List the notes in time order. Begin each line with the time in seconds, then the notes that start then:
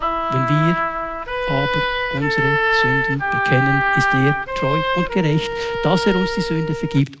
0.00 E4
1.26 B4
2.20 A4
3.19 G4
4.47 C5
5.09 A#4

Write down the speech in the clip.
Wenn wir aber unsere Sünden bekennen, ist er treu und gerecht, dass er uns die Sünde vergibt